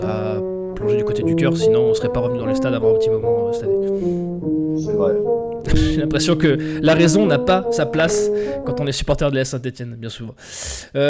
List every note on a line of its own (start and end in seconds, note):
0.00 0.79 F#3
0.79 1.19 G#3
1.21 1.59 E3
1.59 1.99 A3
2.00 2.41 B3
2.44 2.80 C4
2.80 3.20 A3
3.23 3.63 A#3
3.64 4.00 G3
4.00 4.40 F3
4.42 4.82 D#3
4.85 5.24 G#3
5.24 5.65 A#3
5.66 6.87 D#3
6.87 7.24 D#4
7.24 7.63 B3
7.63 8.03 A#3
8.06 8.45 G#3
8.45 8.64 C#4
8.64 8.84 B3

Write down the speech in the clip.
à plonger du côté du cœur, sinon on serait pas revenu dans les stades avant un petit moment euh, cette année. C'est vrai. J'ai l'impression que la raison n'a pas sa place quand on est supporter de la Saint-Etienne, bien souvent.